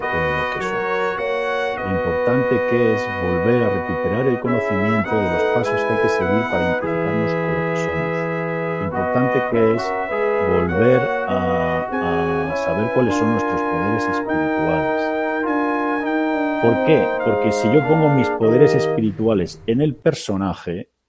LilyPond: <<
  \new Staff \with { instrumentName = "trumpet" } { \time 4/4 \tempo 4 = 101 dis''4 cis''4 fis''4 dis''4~ | dis''2.~ dis''8 e''8~ | e''8 fis''4 gis''4 fis''4 e''8~ | e''2. dis''4 |
e''2 fis''4 dis''4 | gis''1 | g''2 gis''4 g''4~ | g''4 f''2 dis''4 | }
  \new Staff \with { instrumentName = "horn" } { \time 4/4 b'4 ais'4 cis''4 b'4~ | b'2.~ b'8 gis'8~ | gis'8 b'2.~ b'8~ | b'1~ |
b'8 ais'8 b'4 cis''4 b'4 | gis'4 cis''8 b'8 ais'2~ | ais'1 | c''2 ais'8 gis'8 g'4 | }
  \new Staff \with { instrumentName = "trombone" } { \time 4/4 fis'1~ | fis'2.~ fis'8 e'8~ | e'8 dis'4 e'4. dis'8 gis'8~ | gis'2. fis'4 |
e'8 fis'8 gis'4 fis'2~ | fis'4 e'4 f'2 | dis'2 f'4 dis'4~ | dis'2 d'4 ais4 | }
  \new Staff \with { instrumentName = "tuba" } { \time 4/4 b4 fis4 ais4 b4~ | b2.~ b8 cis'8~ | cis'8 b8 a8 gis8 a8 b4 e8~ | e2. b4 |
cis'4 gis4 ais4 b4 | c'4 cis'4 d'2 | dis'2 d'4 dis'8 d'8 | c'8 ais8 gis4 ais4 dis4 | }
>>